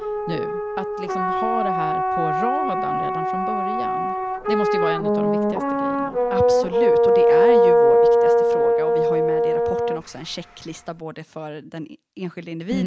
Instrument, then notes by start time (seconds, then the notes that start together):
trombone
0.00 G#4
1.08 F#4
4.44 G#4
5.00 G#3
5.56 C#4
6.11 B3
6.67 A#3